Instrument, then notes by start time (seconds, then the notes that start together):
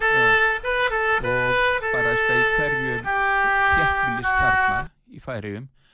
oboe
0.00 A4
0.63 B4
0.90 A4
1.23 B4
1.81 A4
3.04 G4
4.21 F#4